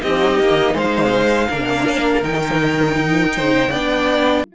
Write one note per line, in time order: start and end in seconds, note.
0.00 0.38 C4
0.00 1.48 D#4
0.00 0.74 G4
0.00 0.75 D#5
0.38 0.74 A#3
0.74 1.48 G#3
0.74 1.48 C5
0.74 2.23 F5
1.49 2.23 A#3
1.49 2.23 D4
1.49 3.34 A#4
2.23 2.96 D#3
2.23 3.71 D#4
2.23 4.44 G5
2.96 3.70 D#4
3.36 3.70 C5
3.70 4.44 B3
3.70 4.44 D4
3.70 4.44 D5